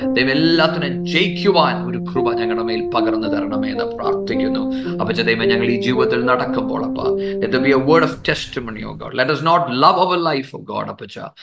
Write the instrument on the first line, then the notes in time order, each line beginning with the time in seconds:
tuba
0.00 C4
0.52 F3
2.15 F4
2.95 E4
3.23 D4
3.49 C4
3.74 A#3
4.03 G3
4.32 C4
4.84 F3
5.40 G3
5.94 A3
6.21 B3
6.45 C4
7.01 G3
7.55 C4